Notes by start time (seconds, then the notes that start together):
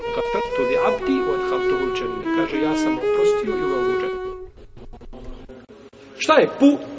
0.00 A#4
0.50 B4
1.00 F#4
2.23 E4
2.52 D#4
3.00 G#4
3.46 F#4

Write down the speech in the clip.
غفرت لعبدي وادخلته الجنة. Kaže ja sam oprostio i uveo ga u džennet šta je pu